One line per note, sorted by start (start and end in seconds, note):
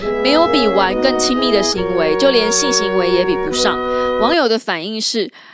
0.00 0.44 G#3
0.00 0.45 B3
0.00 0.88 G#4
0.00 0.87 E5
0.45 0.87 A#3
0.45 0.87 C#4
0.87 1.74 B3
0.87 1.31 D#4
0.87 1.31 F#4
0.87 1.75 D#5
1.31 1.73 E4
1.31 1.75 G#4
1.73 3.49 F#3
1.73 4.34 F#4
1.73 3.49 A#4
1.73 3.50 C#5
3.49 4.34 B3
3.49 4.34 B4
3.49 4.34 D#5